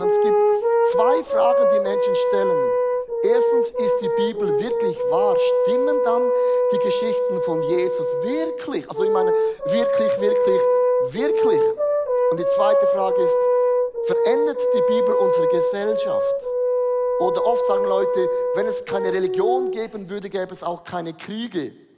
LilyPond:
\new Staff \with { instrumentName = "horn" } { \time 4/4 \tempo 4 = 97 gis'4 ais'8 b'8 cis''4 b'4~ | b'4 ais'4 b'8 ais'8 gis'8 ais'8 | b'1~ | b'2~ b'8 a'4 cis''8~ |
cis''8 b'4. a'4 d''8 b'8 | cis''4 b'4. ais'4 b'8~ | b'4. cis''4 b'4.~ | b'2~ b'8 ais'8 fis'4 | }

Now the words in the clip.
Und es gibt zwei Fragen, die Menschen stellen. Erstens, ist die Bibel wirklich wahr? Stimmen dann die Geschichten von Jesus wirklich? Also ich meine, wirklich, wirklich, wirklich. Und die zweite Frage ist, verändert die Bibel unsere Gesellschaft? Oder oft sagen Leute, wenn es keine Religion geben würde, gäbe es auch keine Kriege.